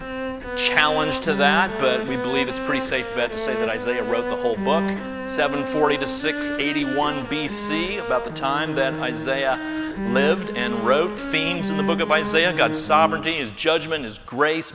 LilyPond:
\new Staff \with { instrumentName = "cello" } { \time 4/4 \tempo 4 = 145 c'4 b4 c'4 g4 | a4 b4 c'4 ais4 | a4 b2 g4 | c'2. d'4 |
dis'8 d'8 c'8 ais8 gis4 ais4 | dis2. dis'4 | g4 gis2 cis'4 | g4 gis4 dis4 gis,4 | }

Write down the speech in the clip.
challenge to that, but we believe it's pretty safe bet to say that Isaiah wrote the whole book. 740 to 681 BC, about the time that Isaiah lived and wrote themes in the book of Isaiah God's sovereignty, His judgment, His grace,